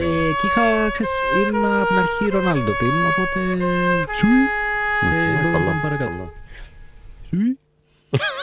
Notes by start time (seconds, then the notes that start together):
0.00 C#5
1.01 C5
1.52 A#4
2.30 C5
2.54 C#5
3.59 C5
4.07 G#4